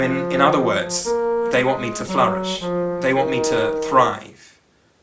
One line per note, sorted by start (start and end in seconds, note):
0.00 1.03 F3
1.03 1.53 A#3
1.53 2.05 G#3
2.07 2.59 F#3
2.60 3.11 F3
3.15 4.14 D#3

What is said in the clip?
in, in other words, they want me to flourish, they want me to thrive.